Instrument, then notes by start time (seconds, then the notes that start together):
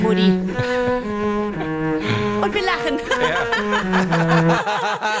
cello
0.00 F#3
0.54 B3
1.02 G#3
1.55 D#3
2.01 G#3
2.55 A#3
3.08 B3
3.31 A#3
3.56 G#3
3.82 F#3
4.07 E3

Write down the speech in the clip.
Mutti. Und wir lachen. Ja.